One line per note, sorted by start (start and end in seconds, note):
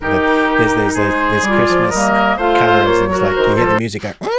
0.01 0.95 D#3
0.01 1.44 D#4
0.01 0.93 G4
0.01 0.96 A#4
0.93 1.42 G#3
0.93 1.88 G#4
0.93 1.43 C5
1.42 1.65 G3
1.42 1.93 F4
1.42 1.90 D5
1.68 1.92 F3
1.89 2.37 G3
1.89 2.39 A#3
1.89 2.37 A#4
1.89 2.37 D#5
2.37 2.84 A3
2.37 3.09 F4
2.37 3.08 C5
2.37 2.85 F5
2.85 3.07 A#3
2.85 3.32 C#5
3.07 3.31 F#3
3.07 3.56 F#4
3.07 3.56 A#4
3.35 3.58 D#3
3.35 3.79 C5
3.56 3.79 F3
3.56 3.71 F4
3.56 3.79 A4
3.73 3.79 D#4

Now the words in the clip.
That there's there's there's, there's Christmas carolers, and it's like you hear the music go!